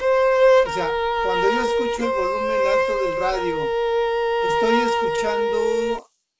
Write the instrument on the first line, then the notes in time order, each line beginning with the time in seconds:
violin
0.00 C5
0.65 A#4
2.00 C5
3.32 A#4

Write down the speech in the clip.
O sea, cuando yo escucho el volumen alto del radio, estoy escuchando